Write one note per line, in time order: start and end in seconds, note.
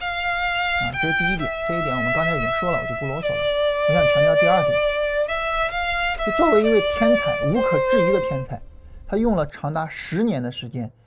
0.00 0.92 F5
0.92 1.38 G5
1.39 3.22 E5
3.22 5.27 D5
5.27 5.71 E5
5.71 6.17 F5
6.17 6.63 E5
6.63 7.54 D5
7.54 8.46 C5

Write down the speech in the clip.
啊，这是第一点，这一点我们刚才已经说了，我就不啰嗦了。我想强调第二点，就作为一位天才，无可置疑的天才，他用了长达十年的时间